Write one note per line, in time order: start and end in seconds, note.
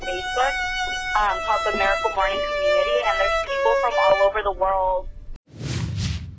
0.00 1.28 F#5
1.28 2.15 E5
2.18 3.02 D5
3.02 3.46 E5
3.47 3.90 C#5
3.90 4.34 D5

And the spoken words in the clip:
Facebook um, called the Miracle Morning Community, and there's people from all over the world.